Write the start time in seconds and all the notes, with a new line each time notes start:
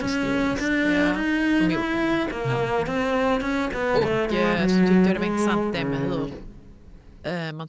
0.00 C#4
0.59 D4
1.14 D#4
1.70 E4
2.31 A#3
2.86 C4
3.41 C#4
3.73 B3
4.02 A3
4.29 G#3
4.58 F#3
5.16 G#3
5.73 C#3